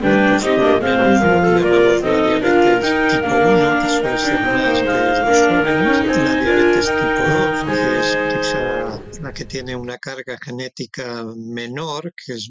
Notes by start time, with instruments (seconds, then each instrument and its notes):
0.00 double bass G3, viola D4, clarinet B4 G5
0.41 double bass C4, viola D#4, clarinet G4 D#5
0.59 double bass A#3, viola D4
0.79 double bass G#3, viola C4, clarinet C5 F5
1.02 double bass G3
1.20 double bass F3, viola F4, clarinet A#4
1.41 clarinet A4
1.60 double bass A#3, clarinet A#4 D5
2.00 double bass C4, viola D#4, clarinet A4 D#5
2.40 double bass D4, viola F4, clarinet A#4 F5
2.81 viola D#4, double bass D#4, clarinet G5
3.21 double bass A#3, viola D4, clarinet F5
4.02 double bass D#4, viola D#4, clarinet G5
4.23 double bass D4
4.45 double bass C4, clarinet C5
4.64 double bass A#3
4.83 double bass G#3, clarinet F5
5.23 double bass A#3, viola D4, clarinet A#4
5.64 double bass D#4, viola D#4, clarinet G5
5.84 double bass C#4
6.06 double bass C4, clarinet C5 G#5
6.43 double bass D4, viola F4, clarinet A#4
6.83 viola D#4, double bass D#4, clarinet G5
7.26 double bass D#3
7.65 double bass G#3, clarinet C5 G#5